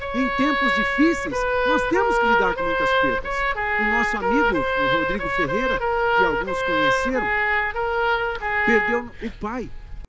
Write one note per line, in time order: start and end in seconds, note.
0.00 1.29 C#5
1.31 1.93 B4
1.93 2.56 A#4
2.56 3.21 C5
3.23 3.55 C#5
3.55 4.19 G#4
4.21 4.53 A#4
4.53 5.18 C5
5.18 5.47 C#5
5.47 5.79 C5
5.79 6.44 A#4
6.46 7.11 C5
7.14 7.74 G#4
7.74 8.38 A#4
8.40 9.05 G#4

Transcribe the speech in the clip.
Em tempos difíceis, nós temos que lidar com muitas perdas. O nosso amigo, o Rodrigo Ferreira, que alguns conheceram, perdeu o pai,